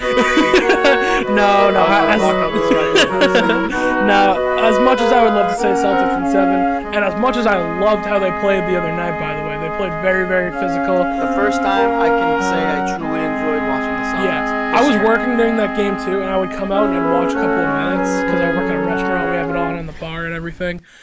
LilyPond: <<
  \new Staff \with { instrumentName = "flute" } { \time 4/4 \tempo 4 = 97 dis''4 fis''4 dis''4 e''8 dis''8 | cis''2 b'4 dis''4 | f''4 fis''4 f''4 dis''4~ | dis''1~ |
dis''4 f''2. | fis''4 dis''2.~ | dis''2. gis'4 | cis''4 b'4 a'4 gis'4 | }
  \new Staff \with { instrumentName = "oboe" } { \time 4/4 b'4 cis''4 b'2~ | b'4 ais'4 fis'4 b'4~ | b'4 ais'4 gis'2~ | gis'1~ |
gis'2. ais'4~ | ais'4 gis'2.~ | gis'2. e'4 | fis'4 gis'4. fis'4 f'8 | }
  \new Staff \with { instrumentName = "clarinet" } { \time 4/4 fis'2. e'8 fis'8 | gis'4 fis'8 e'8 dis'4 fis'4 | gis'4 cis'2 c'4~ | c'1~ |
c'4 cis'2.~ | cis'4 c'2.~ | c'2. cis'4~ | cis'1 | }
  \new Staff \with { instrumentName = "bassoon" } { \time 4/4 b4 ais4 b8 ais8 gis8 fis8 | e4 fis4 b,4 b4 | ais8 gis8 ais8 c'8 cis'4 gis4~ | gis1~ |
gis4 cis'4 c'4 ais4 | fis4 gis2.~ | gis2. cis'8 b8 | a8 gis8 fis8 f8 fis4 cis4 | }
>>